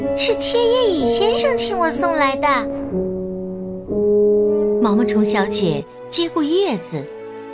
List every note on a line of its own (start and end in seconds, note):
0.00 0.97 C#4
1.00 1.95 A#3
1.95 2.90 C#4
2.90 3.87 F#3
3.90 5.81 G#3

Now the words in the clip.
是切叶蚁先生请我送来的。”毛毛虫小姐接过叶子，